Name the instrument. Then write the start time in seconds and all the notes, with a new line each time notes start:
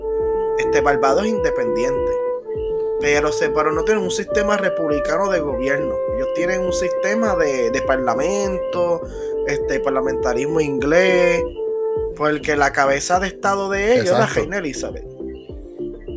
horn
0.00 A4
1.20 B4
2.45 A4
4.27 D5
5.47 C5
9.11 A4
10.90 B4
11.55 A4